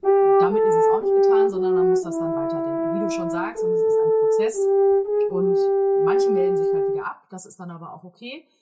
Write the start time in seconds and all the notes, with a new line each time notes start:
0.03 G4
0.50 A4
1.01 G4
1.52 F#4
2.02 E4
3.55 A4
4.54 G4
5.04 G#4
5.29 G4